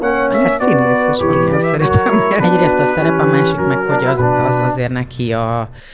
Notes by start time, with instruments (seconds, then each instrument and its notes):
0.00 tuba A#3, trombone C#4, horn C#5, trumpet F#5
0.32 trumpet E5
0.59 tuba B3, trombone F#4, horn B4, trumpet D5
1.18 tuba E3, trombone G4, trumpet C#5
1.51 trumpet D5
1.63 trumpet E5
1.78 tuba F#3, trombone F#4, horn A#4, trumpet C#5
2.07 trombone E4
2.38 tuba B3, trombone D4, horn F#4, trumpet B4
2.97 tuba E3, trombone C#4, horn G4
3.57 tuba F#3, horn F#4, trumpet A#4
3.87 trombone D4
4.04 trombone E4
4.16 tuba B2, trombone D4, trumpet B4